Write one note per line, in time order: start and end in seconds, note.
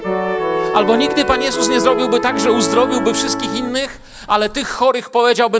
0.00 0.38 F#3
0.00 1.50 F#4
0.00 1.50 A4
0.00 0.39 D5
0.38 0.74 E3
0.38 0.76 C#5
0.74 1.48 D3
0.74 1.87 B4
1.48 2.23 E3
1.48 2.24 E4
1.48 2.26 G#4
1.87 3.74 A4
2.24 3.75 A2
2.24 3.74 C#4
2.24 3.76 E4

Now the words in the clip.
Albo nigdy Pan Jezus nie zrobiłby tak, że uzdrowiłby wszystkich innych, ale tych chorych powiedziałby,